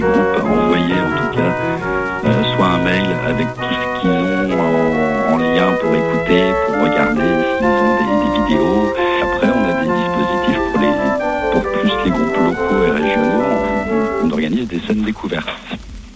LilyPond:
<<
  \new Staff \with { instrumentName = "trumpet" } { \time 4/4 \tempo 4 = 134 fis'4 gis'4 ais'4 b'4 | ais'4 b'2. | dis''4 fis''4 e''2 | dis''4 e''2 f''4 |
g''4 a''4 ais''2 | a''4 g''4 a''2~ | a''4 g''4 d''4 e''4 | fis''4 g''4 e''2 | }
  \new Staff \with { instrumentName = "horn" } { \time 4/4 cis'2 fis'2~ | fis'1 | b'4 cis''4 b'4 cis''4 | b'2 cis''4 d''4 |
c''2 d''4 c''4~ | c''1 | d''4. c''8 b'8 a'8 g'4 | a'4 b'2 a'8 g'8 | }
  \new Staff \with { instrumentName = "trombone" } { \time 4/4 ais4 gis4 dis'8 e'8 dis'4 | cis'4 dis'2. | fis'2 gis'4 fis'4~ | fis'4 gis'4 a'2 |
g'4 f'2 g'4 | f'4 e'4 f'4. g'8 | f'8 e'8 d'4 g'8 f'8 e'8 d'8 | c'4 d'2 cis'4 | }
  \new Staff \with { instrumentName = "tuba" } { \time 4/4 fis4 f4 dis8 cis8 b,8 e8 | fis4 b,2. | b4 ais4 gis4 ais4 | b4 e4 a4 d'4 |
e'4 f'4 d'4 e'4 | f'4 c'4 f4 f'8 e'8 | d'8 c'8 b8 a8 g4 c'8 b8 | a4 g2 a4 | }
>>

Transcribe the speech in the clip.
groupes à envoyer en tout cas euh, soit un mail avec tout ce qu'ils ont en, en lien pour écouter, pour regarder s'ils ont des, vidéos. Après, on a des dispositifs pour les pour plus les groupes locaux et régionaux. On, on organise des scènes découvertes.